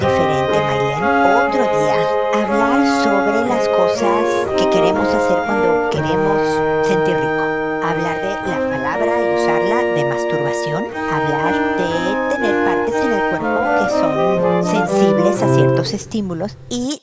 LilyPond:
<<
  \new Staff \with { instrumentName = "clarinet" } { \time 4/4 \tempo 4 = 121 dis''2 f''4 dis''4~ | dis''4 f''2 dis''4 | cis''4 dis''4 f''2 | g''1~ |
g''4. gis''8 ais''2~ | ais''2 g''2 | gis''2 g''4 f''4 | dis''4 d''8 dis''16 f''16 d''4 c''4 | }
  \new Staff \with { instrumentName = "horn" } { \time 4/4 c''2 cis''4 c''4~ | c''4 cis''2 c''4 | ais'8 gis'8 g'4 c''4 ais'4~ | ais'1~ |
ais'4 c''4 d''2~ | d''2 ais'2 | c''4 ais'2 c''8 d''8~ | d''8 c''4 b'16 a'16 b'4 g'4 | }
  \new Staff \with { instrumentName = "saxophone" } { \time 4/4 g'4 gis'2.~ | gis'1 | f'4 dis'2 d'4 | dis'1~ |
dis'2 f'2~ | f'2 dis'2~ | dis'4 f'4 dis'4. d'8 | dis'8 g'8 gis'8 d'8 g'8 f'8 e'4 | }
  \new Staff \with { instrumentName = "double bass" } { \time 4/4 c'4 gis4 cis'4 gis4~ | gis4 cis'2 gis4 | ais4 c'8 ais8 gis4 ais4 | dis1 |
dis'4 c'4 ais2~ | ais2 dis'4 d'4 | c'4 d'4 dis'4 a8 b8 | c'4 f4 g4 c4 | }
>>